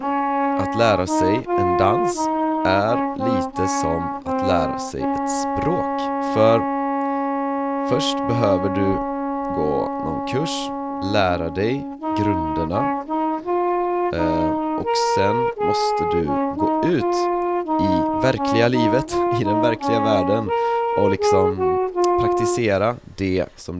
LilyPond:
\new Staff \with { instrumentName = "saxophone" } { \time 4/4 \tempo 4 = 85 cis'4. dis'8 f'4 dis'4 | cis'8 c'8 cis'4 c'4 cis'4~ | cis'1~ | cis'1~ |
cis'4 dis'4 cis'8 dis'8 f'4 | dis'4 ais'4 gis'4 cis'8 dis'8 | f'4 dis'4 cis'8 dis'8 f'8 dis'8 | cis'4 ais'4 gis'8 fis'8 f'4 | }